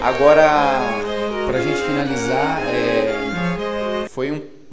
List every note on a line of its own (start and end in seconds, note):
0.00 0.51 A#3
0.00 0.51 A#4
0.00 0.55 C#5
0.00 0.53 G5
0.53 1.56 G#3
0.53 1.30 G#4
0.53 0.79 C5
0.53 1.04 G#5
0.79 1.04 C#5
1.04 1.29 C5
1.04 1.52 D#5
1.29 1.55 F#4
1.29 1.52 A#4
1.52 1.81 C#4
1.52 1.80 F4
1.52 2.03 G#4
1.52 2.03 F5
1.81 2.06 C4
1.81 2.06 D#4
2.06 2.56 A#3
2.06 2.56 C#4
2.06 2.55 A#4
2.06 2.56 F#5
2.55 3.08 C4
2.55 3.06 D#4
2.55 3.32 G#4
2.55 3.06 G#5
3.06 3.33 C#4
3.06 3.32 C#4
3.06 3.57 F5
3.32 3.56 F3
3.32 3.81 G#4
3.32 3.58 C#5
3.56 4.07 G#3
3.56 4.07 C5
3.56 4.07 D#5
3.81 4.06 F#4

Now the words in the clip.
agora pra gente finalizar, é, foi um